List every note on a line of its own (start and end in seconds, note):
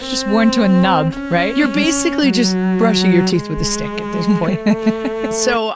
0.00 1.11 C4
1.12 2.22 C#4
2.22 3.33 F#3
3.33 4.44 G#3
4.46 5.57 A3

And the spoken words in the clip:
Just worn to a nub, right? You're basically just brushing your teeth with a stick at this point. so